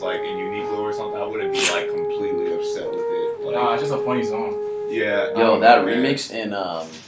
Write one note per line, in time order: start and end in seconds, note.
0.00 1.38 G#4
1.38 1.66 G4
1.69 2.81 G#4
2.81 3.36 A#4
3.36 5.04 G#4
5.09 6.18 A#4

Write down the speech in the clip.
like in Uniqlo or something, I wouldn't be like completely upset with it. Like, Nah, it's just a funny song. yeah. Yo, don't that know, man. remix in um